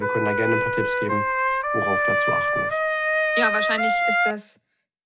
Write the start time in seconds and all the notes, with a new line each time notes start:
0.00 B4
1.08 C5
1.63 D5
2.70 D#5
3.77 F5